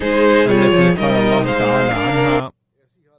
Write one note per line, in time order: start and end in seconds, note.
0.00 0.47 G#3
0.00 0.48 D#4
0.00 0.96 G#4
0.00 0.47 C5
0.47 0.71 G3
0.47 0.95 F4
0.47 0.96 C#5
0.71 0.95 F3
0.95 1.42 G3
0.95 1.91 D#4
0.95 1.44 A#4
0.95 1.44 D#5
1.42 1.90 G#3
1.42 1.92 C5
1.42 2.40 F5
1.93 2.40 A#3
1.93 2.40 D4
1.93 2.40 A#4